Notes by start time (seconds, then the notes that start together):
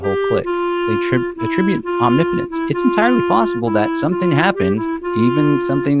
0.00 G4
0.43 F4
1.35 E4
1.82 F4
2.48 E4
2.71 F4
3.63 E4
4.08 F4
4.54 G4
4.76 E4
5.00 F4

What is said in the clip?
whole clique. They tri- attribute omnipotence. It's entirely possible that something happened, even something